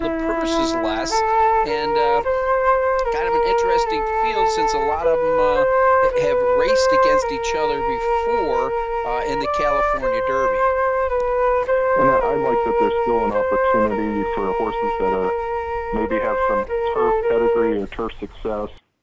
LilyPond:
\new Staff \with { instrumentName = "flute" } { \time 4/4 \tempo 4 = 108 e'2 a'4 ais'4 | c''4. ais'4. a'4~ | a'4 b'4 c''4 b'4 | c''4 ais'2.~ |
ais'4 d''4 c''2 | b'4 c''4 ais'2 | c''4 ais'2.~ | ais'4 c''4 ais'8 a'8 ais'4 | }